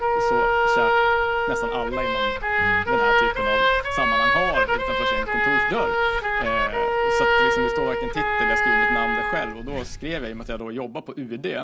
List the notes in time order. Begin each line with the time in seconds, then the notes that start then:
0.00 A#4
1.91 C5
2.41 G#4
2.85 A#4
3.34 C5
3.84 C#5
4.54 C5
4.67 A#4
4.77 C5
5.26 G#4
5.74 A#4
6.21 G#4
6.44 C#5
6.72 A#4
8.14 G#4